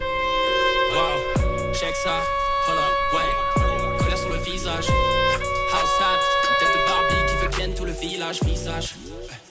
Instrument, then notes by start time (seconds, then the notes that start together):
oboe
0.00 C5
1.38 C#5
4.85 C5
5.39 C#5